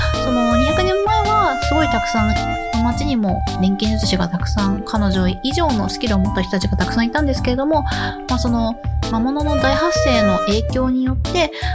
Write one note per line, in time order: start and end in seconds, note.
0.00 1.05 D#5
1.08 3.17 F5
3.17 9.47 G5
9.47 10.52 D#5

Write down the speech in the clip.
その200年前はすごいたくさん、その町にも錬金術師がたくさん、彼女以上のスキルを持った人たちがたくさんいたんですけれども、まあ、その魔物の大発生の影響によって、